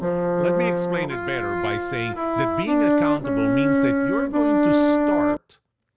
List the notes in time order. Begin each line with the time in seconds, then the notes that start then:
0.00 F3
1.08 F4
2.15 E4
2.65 D4
3.22 C#4
4.31 D4